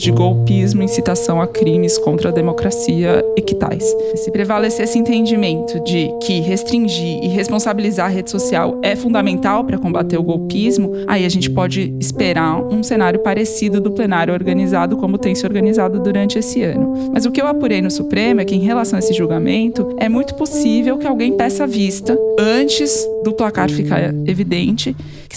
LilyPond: \new Staff \with { instrumentName = "tuba" } { \time 4/4 \tempo 4 = 79 ais,4 ais4 a4 ais4 | a8 g8 a4 ais2~ | ais2. b4 | c'4 f4 g4 c4 |
c'8 b8 a4 g4 c'4 | b8 a8 b4 c'4 d'4 | g4 a4 b8 cis'8 d'4 | g4 a2 d4 | }